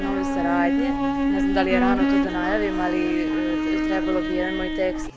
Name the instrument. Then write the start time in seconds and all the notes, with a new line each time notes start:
viola
0.00 C#4
1.69 B3
1.97 C#4
2.27 D#4